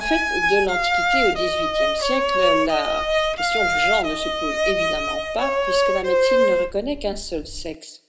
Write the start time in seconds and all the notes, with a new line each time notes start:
0.00 G#5
0.67 F5
1.35 D#5
2.01 C#5
2.69 D#5
3.37 F5
4.03 D#5
5.38 C#5
6.04 C5